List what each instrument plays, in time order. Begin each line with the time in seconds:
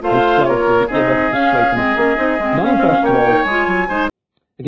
0.00 bassoon A3, clarinet F4, oboe C5, flute F5
0.45 bassoon A#3, oboe A#4, flute C#5
0.87 bassoon C4, clarinet D#4, oboe G#4, flute D#5
1.31 bassoon C#4, clarinet C#4, flute F5
1.75 bassoon G#3, clarinet C4, flute D#5
1.95 bassoon A#3, clarinet C#4
2.16 bassoon C4, clarinet D#4
2.39 bassoon G#3, clarinet C4
2.59 clarinet C#4, bassoon C#4, flute F5
2.77 bassoon C4
3.02 bassoon A#3, oboe C#5, flute G5
3.24 clarinet D#4
3.42 bassoon G#3, flute G#5
3.49 clarinet F4
3.67 bassoon F#3
3.88 bassoon G#3, clarinet D#4, oboe C5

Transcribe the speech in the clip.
hy self is die ewig besluitende God. En dan in vers 12 Ek